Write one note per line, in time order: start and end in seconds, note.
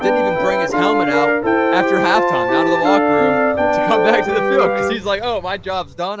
0.00 0.36 B3
0.00 0.34 D4
0.00 0.72 B4
0.00 0.71 G5
0.34 0.71 C#4
0.34 0.69 E4
0.71 1.42 D4
0.71 1.06 F4
0.71 1.06 A4
0.71 1.42 F5
1.06 1.42 A#4
1.06 1.41 D5
1.41 2.12 E4
1.41 1.78 A4
1.41 2.83 C5
1.41 2.15 G5
1.81 2.15 G4
2.12 2.48 F4
2.12 2.84 A5
2.48 2.81 E4
2.48 2.83 G4
2.81 3.16 D4
2.81 3.55 A4
2.81 3.90 D5
2.81 3.55 F5
3.19 3.54 C4
3.56 3.88 B3
3.56 4.27 D4
3.56 4.58 G5
3.88 4.23 A3
3.88 4.26 C5
4.25 4.95 G3
4.25 4.98 G4
4.25 4.99 B4
4.58 4.93 F5